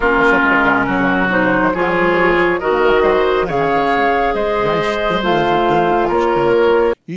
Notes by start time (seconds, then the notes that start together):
0.00 A#3 C#4 F4 A#4
0.43 G#3
0.86 F#3 F#4
1.29 D#4 C5
1.73 F3 F4 G#4 C#5
2.59 D#3 F#4 A#4 D#5
3.02 C5
3.47 C#3 G#4 C#5 F5
4.34 G#3 C5 D#5
5.22 A3 F4 F5
6.07 A#3 A#4 C#5